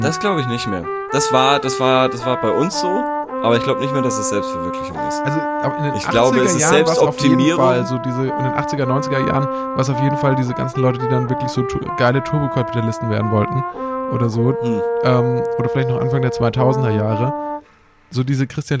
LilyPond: \new Staff \with { instrumentName = "trombone" } { \time 4/4 \tempo 4 = 109 fis'4. g'8 a'4 g'4 | e'4 d'4 c'2~ | c'4 d'2 c'4 | b4 c'4 e'4 d'4 |
c'2 d'4 e'8 g'8 | a'8 d'8 g'8 f'8 e'2 | f'4 c'4 ais2~ | ais2 a4 d'4 | }